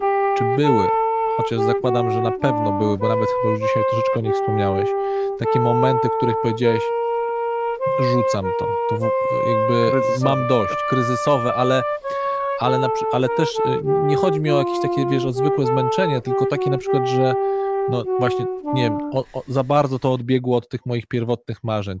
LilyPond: \new Staff \with { instrumentName = "saxophone" } { \time 4/4 \tempo 4 = 100 g'4 a'4. g'8 fis'4 | d'4 b'4 c''4 g'4~ | g'4 a'2 ais'4~ | ais'4 c''4 ais'4 c''4~ |
c''4 d''2. | cis''4 a'4 ais'8 a'8 g'4 | f'4. g'8 a'4 g'8 fis'8 | g'2 fis'4 d'4 | }